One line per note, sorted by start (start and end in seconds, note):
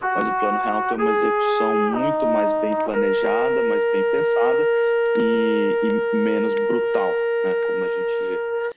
0.01 0.98 F#4
0.98 1.94 G#4
1.94 2.90 D#4
2.93 8.72 A#4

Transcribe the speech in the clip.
Mas o plano real tem uma execução muito mais bem planejada, mais bem pensada e, e menos brutal, né, como a gente vê.